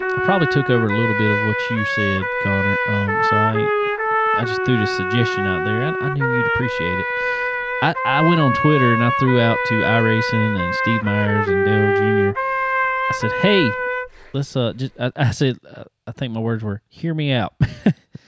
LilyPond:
\new Staff \with { instrumentName = "trumpet" } { \time 4/4 \tempo 4 = 136 fis'2 b'2 | cis''4 b'2 a'4 | gis'4 a'4 fis'2~ | fis'2 ais'4 b'4~ |
b'2 c''4 cis''4~ | cis''4 b'2. | c''4 b'8 a'8 g'2 | c''2 b'2 | }